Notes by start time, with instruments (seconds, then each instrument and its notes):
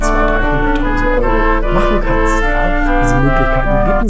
0.00 bassoon D3, clarinet A3, oboe F#4, flute D5
0.39 clarinet D4, bassoon D4, flute A4
0.63 bassoon C#4
0.80 bassoon B3, oboe G#4, flute B4
1.21 bassoon A3, clarinet E4, oboe A4, flute C5
1.61 bassoon G#3, clarinet F4, oboe B4, flute D5
2.01 bassoon A3, clarinet E4, oboe A4, flute C5
2.40 bassoon D4, clarinet D4, flute F5
2.84 bassoon B3, oboe G4
3.23 clarinet C4, bassoon C4, flute E5
3.64 bassoon G3, clarinet B3, flute D5
3.85 oboe F4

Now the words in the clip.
200.000, 300.000 Euro machen kannst, ja, diese Möglichkeiten bieten